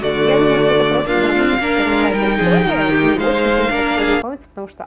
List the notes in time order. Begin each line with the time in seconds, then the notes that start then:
0.00 D3 A3 F#4 D5
1.05 A#3 D4 F4 F5
1.36 C4
1.59 A#3 D4 A#4
1.85 G#3
2.12 G3 D#4 G5
2.37 F3 G#4
2.64 D#3 A#4
2.90 G4
3.17 G#3 C5 F5
3.70 A#3 D4 A#4
3.97 G#4